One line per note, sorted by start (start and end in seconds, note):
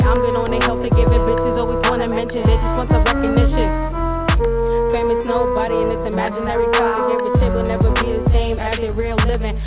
0.00 0.43 B3
0.45 0.89 B2
0.90 2.60 E3
2.60 2.82 E4
2.88 3.06 D#4
3.06 3.49 C#4
3.50 3.91 D#4
3.91 4.35 E4
4.38 5.24 A#3
5.24 5.65 B3
5.65 6.09 E3
6.11 6.28 F#3
6.28 6.50 G#3
6.53 6.95 A#3
6.95 7.38 B3
7.40 7.83 F#3
7.84 8.27 B2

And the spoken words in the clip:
I'm good on their help. They give it. Bitches always wanna mention. They just want some recognition. Famous nobody in this imaginary topic. Every shit will never be the same as the real living.